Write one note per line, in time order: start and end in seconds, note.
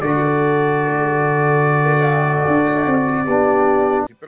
0.00 2.44 D3
0.00 3.26 F#4
0.00 3.24 A4
0.00 4.05 D5
2.47 2.86 D4
2.86 3.26 C4
3.24 4.07 B3
3.24 4.07 D4
3.24 4.05 G4